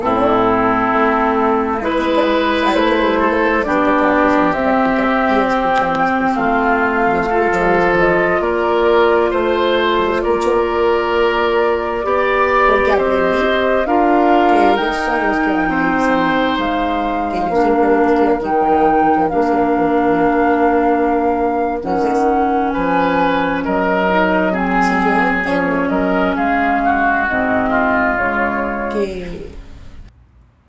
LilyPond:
<<
  \new Staff \with { instrumentName = "flute" } { \time 4/4 \tempo 4 = 66 a'2 b'4 c''4 | d''4 e''4 g''4 f''4~ | f''8. dis''8 d''4 c''4 d''8.~ | d''2~ d''16 dis''4 f''8.~ |
f''16 g''2 f''4.~ f''16~ | f''16 g''4 f''2~ f''8. | fis''4 gis''4 dis''4 gis''4 | cis''8 dis''8 f''4 dis''4 cis''4 | }
  \new Staff \with { instrumentName = "oboe" } { \time 4/4 e'2 b'4. a'8 | g'2. f'4 | a'4~ a'16 ais'4 c''4 ais'8.~ | ais'4~ ais'16 d''4 c''4 ais'8.~ |
ais'4~ ais'16 c''2 ais'8.~ | ais'1~ | ais'4 b'4 ais'4 gis'4~ | gis'8 ais'8 gis'8 fis'4 f'4. | }
  \new Staff \with { instrumentName = "clarinet" } { \time 4/4 c'2 e'2 | d'4 c'2. | f'1~ | f'4~ f'16 g'2 f'8.~ |
f'16 dis'2. d'8.~ | d'16 dis'4 d'2~ d'8. | cis'2~ cis'8 dis'8 c'4 | cis'2 c'4 gis4 | }
  \new Staff \with { instrumentName = "bassoon" } { \time 4/4 a,4 a4 gis4 a4 | b4 c'2 a4~ | a16 f4 ais4 a4 ais8.~ | ais4~ ais16 b4 c'4 d'8.~ |
d'16 dis'4 c'4 gis4 ais8.~ | ais16 dis4 ais2~ ais8. | dis4 f4 fis2 | f8 fis8 gis4 gis,4 cis4 | }
>>